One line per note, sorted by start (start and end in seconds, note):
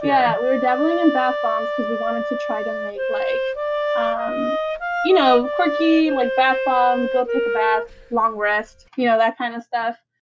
0.00 2.94 D5
2.94 3.55 C5
3.55 4.15 D5
4.15 4.77 D#5
4.79 5.09 F5
5.09 5.40 D#5
5.41 6.03 D5
6.05 7.25 C5
7.25 7.87 A#4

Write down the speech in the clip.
Yeah, we were dabbling in bath bombs because we wanted to try to make like, um, you know, quirky like bath bombs. Go take a bath, long rest, you know, that kind of stuff.